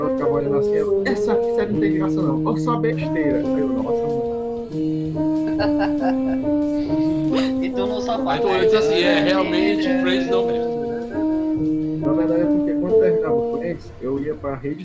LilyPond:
\new Staff \with { instrumentName = "tuba" } { \time 4/4 \tempo 4 = 140 c'8 ais8 gis4 g8 gis8 ais4 | dis2. dis'8 d'8 | c'4 ais2 dis4 | dis'4 d'4 c'4 d'4 |
dis'4 c'4 b4 c'8 ais8 | a4 d'4 dis'4 c'4 | ais2 dis'4 dis4 | dis'4 d'4 a4 ais4 | }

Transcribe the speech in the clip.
ela ficava olhando assim, ela, essa série não tem graça não, ó só besteira. Aí eu, nossa, mãe. E tu no sofá. Aí tu olha e diz assim, é, realmente, Friends não Na verdade é porque quando terminava o Friends, eu ia pra Rede